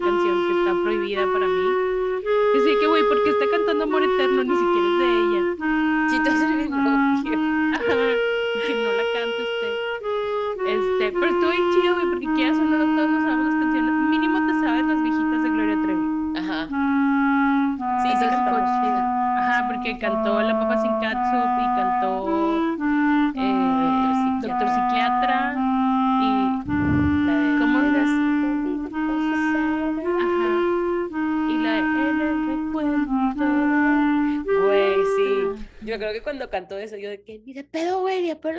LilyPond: \new Staff \with { instrumentName = "clarinet" } { \time 4/4 \tempo 4 = 54 f'4 fis'4 gis'4. fis'8 | f'4 dis'4 cis'8 dis'8 ais'4~ | ais'4 gis'8 fis'8 f'4 dis'4~ | dis'2. cis'4 |
b2 a4 b4 | e'8 d'8 c'4 b4 c'4 | d'2 dis'4 f'4 | dis'4. d'16 c'16 d'4 g'4 | }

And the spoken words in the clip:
canción que está prohibida para mí. Así que, güey, ¿por qué está cantando Amor Eterno? Ni siquiera es de ella. Chitos bien cogido. Ajá, que no la cante usted. Este, pero estuvo bien chido, güey, porque quieras o no, todos nos sabemos las canciones. Mínimo te sabes las viejitas de Gloria Trevi. Ajá. Sí, sí Entonces, estuvo cantamos. chido. Ajá, porque cantó La Papa Sin Catsup y cantó eh, Doctor Psiquiatra. Doctor Psiquiatra y La de ¿Cómo se- "Pero cinco minutos desahoga". Ajá. Y la de en el recuento de. Güey, sí. Yo creo que cuando cantó eso, yo de que ni de pedo, güey, ni pero